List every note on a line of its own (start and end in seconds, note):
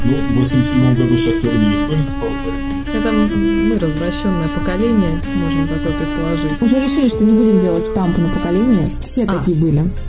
0.00 0.47 C#4
0.49 0.95 D4
0.95 1.42 E4
1.45 1.89 D4
1.89 2.83 C#4
2.86 3.29 D4
3.29 3.76 E4
3.80 5.21 D4
5.24 5.66 C#4
5.66 6.58 D4
6.58 7.05 C#4
7.08 8.02 A3
8.03 8.97 D4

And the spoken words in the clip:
Ну, в 87 году с шахтерами никто не спал, поэтому... Это мы, развращенное поколение, можем такое предположить. Уже решили, что не будем делать штампы на поколение. Все А. такие были.